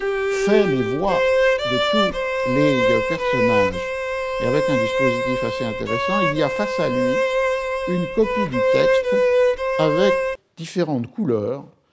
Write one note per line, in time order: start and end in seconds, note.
0.00 1.05 G4
1.08 1.58 C5
1.58 2.11 D5
2.12 3.18 C5
3.18 3.71 B4
3.71 5.84 C5
5.86 6.34 C#5
6.34 8.20 C5
8.22 8.48 B4
8.52 9.03 C5
9.03 9.56 B4
9.57 10.35 C5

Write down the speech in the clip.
fait les voix de tous les euh, personnages. Et avec un dispositif assez intéressant, il y a face à lui une copie du texte avec différentes couleurs